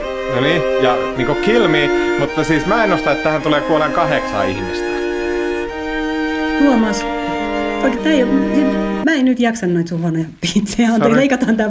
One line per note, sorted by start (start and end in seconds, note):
0.00 1.16 C4
0.00 1.16 G4
0.00 1.12 C5
0.00 1.16 D#5
1.12 2.28 D4
1.12 2.28 F4
1.12 3.39 A#4
1.12 2.27 F5
2.27 4.54 D#4
2.27 3.42 D#4
2.27 3.39 G5
3.39 4.55 C4
3.39 4.53 C5
3.39 5.66 G#5
4.53 5.68 D4
4.53 5.68 F4
4.53 9.04 A#4
5.68 6.82 D#4
5.68 6.81 G5
6.82 7.38 A#3
6.82 7.96 D4
6.82 7.96 F5
7.38 7.95 G#3
7.96 9.04 G3
7.96 9.04 D#4
7.96 9.04 D#5